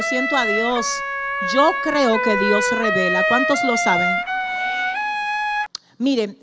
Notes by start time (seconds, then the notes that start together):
0.00 E5
0.75 C#5
2.13 B4
2.82 D#5
3.53 F5
4.26 F#5
4.94 G#5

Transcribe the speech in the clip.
siento a Dios. Yo creo que Dios revela. ¿Cuántos lo saben? Miren,